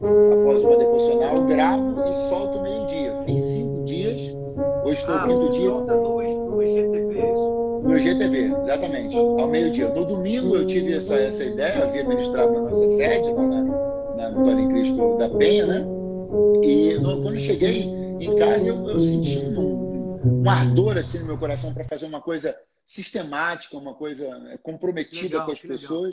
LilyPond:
\new Staff \with { instrumentName = "tuba" } { \time 4/4 \tempo 4 = 92 gis4 ais4 c'4 cis'4~ | cis'4 cis2 cis'4 | b4 ais4 gis4 ais4 | c'4 cis'4 ais4 cis'4 |
fis4 gis4 cis'8 b8 ais8 gis8 | ais8 c'8 cis'4 c'4 ais8 gis8 | fis4 gis4 cis4 fis4 | gis8 fis8 e8 cis8 fis4 b,4 | }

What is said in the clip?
após uma devocional, gravo e solto meio-dia. Fiz cinco dias, hoje estou ah, no quinto dia. solta no, no IGTV, é isso? No IGTV, exatamente, ao meio-dia. No domingo eu tive essa, essa ideia, havia ministrado na nossa sede, lá na, na Vitória em Cristo da Penha, né? E no, quando cheguei em casa, eu, eu senti um, um, um, ardor assim no meu coração para fazer uma coisa sistemática, uma coisa é, comprometida legal, com as pessoas.